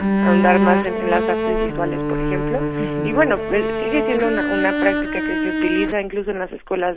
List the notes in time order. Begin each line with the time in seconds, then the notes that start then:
0.00 G3
0.85 A3
1.69 D3
3.35 A3
4.22 D4
5.04 D#4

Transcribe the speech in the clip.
ahondar más en, las artes visuales, por ejemplo. Y bueno, eh, sigue siendo una, una práctica que se utiliza incluso en las escuelas